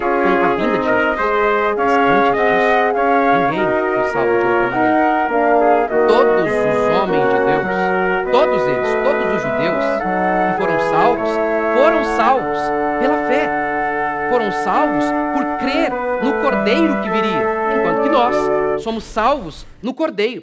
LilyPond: <<
  \new Staff \with { instrumentName = "flute" } { \time 4/4 \tempo 4 = 102 cis''4 dis''2 f''4 | fis''4 f''4 dis''4 cis''4 | fis''4 f''4 dis''2 | fis''2 dis''2 |
e''4 fis''4 gis''4 e''4~ | e''8 fis''16 g''16 fis''2.~ | fis''1 | e''2~ e''8 d''4. | }
  \new Staff \with { instrumentName = "trumpet" } { \time 4/4 gis'4. ais'8 c''4 cis''4 | dis''4 cis''4 ais'2~ | ais'4. gis'8 fis'4 gis'4 | fis'4 ais'4 b'2~ |
b'4 a'4 gis'4 cis''4~ | cis''4 a'2.~ | a'2. b'4~ | b'4 a'2. | }
  \new Staff \with { instrumentName = "horn" } { \time 4/4 f'4 dis'4 gis'2~ | gis'2 fis'4 f'4 | dis'4 d'4 ais4 b4 | cis'4 fis'2. |
b8 cis'8 dis'4 e'2~ | e'4 d'2.~ | d'1~ | d'2 cis'4 fis'4 | }
  \new Staff \with { instrumentName = "bassoon" } { \time 4/4 cis'4 c'4 gis4 cis'4 | c'4 cis'4 dis'4 ais4 | dis'4 ais4 dis4 gis4 | ais4 fis4 b4 a4 |
gis4 fis4 e4 a4~ | a4 d2.~ | d4 d'4. cis'8 b8 a8 | g4 a2 d4 | }
>>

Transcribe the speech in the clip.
com a vinda de Jesus. Mas antes disso, ninguém foi salvo de outra maneira. Todos os homens de Deus, todos eles, todos os judeus que foram salvos, foram salvos pela fé. Foram salvos por crer no cordeiro que viria, enquanto que nós somos salvos no Cordeiro,